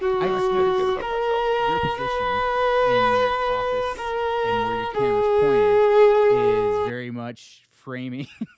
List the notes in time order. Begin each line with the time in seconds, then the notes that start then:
0.00 F#4
1.01 A#4
1.98 B4
3.97 A#4
4.94 G#4